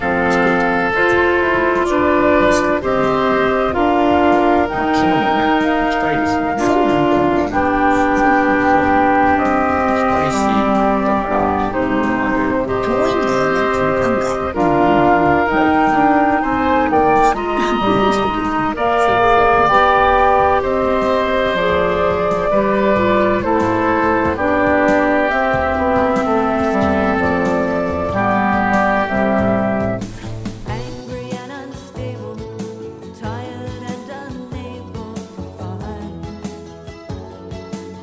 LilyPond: <<
  \new Staff \with { instrumentName = "flute" } { \time 4/4 \tempo 4 = 64 f''4 c''4 d''4 dis''4 | f''4 g''4 f''2 | g''2 dis''4 d''4~ | d''8 c''4 dis''2 f''8~ |
f''8 g''4 gis''8 g''8 ais''4. | f''4 g''4 dis''4 d''4~ | d''4 c''4 d''4 e''4~ | e''4 d''2 e''4 | }
  \new Staff \with { instrumentName = "oboe" } { \time 4/4 a'2 b'4 c''4 | ais'1 | g'1~ | g'4. c''2 ais'8~ |
ais'4. c''8 d''8 dis''4. | d''2 c''2 | b'4 a'4 g'2 | a'2 g'2 | }
  \new Staff \with { instrumentName = "clarinet" } { \time 4/4 c'4 f'2 g'4 | f'4 dis'2 f'4 | d'2~ d'8 c'4. | b8 dis'4 g'2 f'8~ |
f'8 dis'2 f'8 g'8 dis'8 | ais'8 gis'8 g'2 gis'4 | g'8 f'8 e'4 d'4 c'4~ | c'2 b4 g4 | }
  \new Staff \with { instrumentName = "bassoon" } { \time 4/4 f4 f'8 e'8 d'4 c'4 | d'4 dis'2 d'4 | b2 c'4 g4 | g,8 c4. c'4. d'8~ |
d'8 dis'8 d'8 c'8 ais8 gis8 g8 gis8 | ais4 b4 c'4 f4 | g4 a4 b4 c'8 b8 | a8 g8 f4 g4 c4 | }
>>